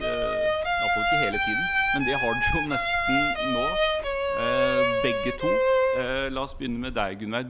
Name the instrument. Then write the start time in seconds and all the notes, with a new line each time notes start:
violin
0.00 D#5
0.64 F5
1.32 G5
1.99 G#5
2.70 F5
3.35 D#5
4.03 C#5
5.39 C5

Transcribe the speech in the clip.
Uh, Iallfall ikke hele tiden, men det har du jo nesten nå. Uh, begge to. la oss begynne med deg, Gunnveig.